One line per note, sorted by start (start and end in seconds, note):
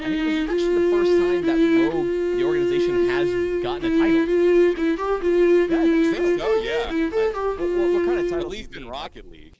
0.00 0.47 D#4
0.49 1.43 F4
1.43 1.90 E4
1.91 3.80 F4
3.81 4.27 E4
4.27 4.74 F4
4.77 4.97 E4
4.97 5.21 G4
5.21 5.68 F4
5.68 6.16 E4
6.16 6.40 F4
6.42 6.64 A4
6.64 6.87 A#4
6.89 7.11 E4
7.11 7.34 A4
7.34 7.57 G4
7.58 8.53 F4